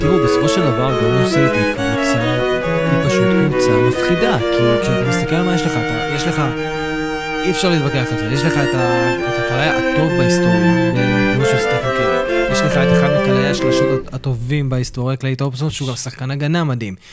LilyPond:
<<
  \new Staff \with { instrumentName = "violin" } { \time 4/4 \tempo 4 = 137 cis''2 dis''4 e''8 gis''8 | fis''8 e''8 dis''4 cis''2 | b'4 dis''4 d''4 dis''8 f''8 | fis''2. g''4~ |
g''2. ais''4 | a''4 g''2 a''4~ | a''4 g''4 f''4 e''4 | f''8 e''8 d''2 c''4 | }
  \new Staff \with { instrumentName = "clarinet" } { \time 4/4 gis'4 a'2 b'4 | cis''4. b'4. ais'4 | fis'4 b'4 ais'2~ | ais'1~ |
ais'1 | c''4 d''4 c''2~ | c''4 b'4 c''8 d''8 c''4~ | c''2~ c''8 b'8 g'4 | }
  \new Staff \with { instrumentName = "viola" } { \time 4/4 e'2 fis'4 e'8 dis'8 | cis'4 dis'8 fis'8 gis'8 cis'8 fis'8 e'8 | dis'4 f'8 fis'8 f'4 fis'8 d'8 | dis'1~ |
dis'2. f'4~ | f'2 e'4 f'4 | e'4 d'4 a'4 g'4 | f'8 g'8 a'4 g'8. f'16 e'4 | }
  \new Staff \with { instrumentName = "cello" } { \time 4/4 cis'8 b8 a4 gis8 fis8 gis4 | ais4 b4 e4 fis4 | b,4 b8 gis8 ais8 gis8 fis8 f8 | dis1~ |
dis2 dis'4 d'4 | c'4 ais4 c'4 f4~ | f4 g4 a8 b8 c'8 b8 | a8 g8 f4 g4 c4 | }
>>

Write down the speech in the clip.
תראו, בסופו של דבר, גולדן סטייט היא קבוצה, היא פשוט קבוצה מפחידה, כי כשאתה מסתכל על מה יש לך, אתה, יש לך אי אפשר להתווכח על זה. יש לך את, ה, את הקלעי הטוב בהיסטוריה, בדמו של סטפן קרי. יש לך את אחד מקלעי השלשות הטובים בהיסטוריה, קליי תומפסון, שהוא גם שחקן הגנה מדהים.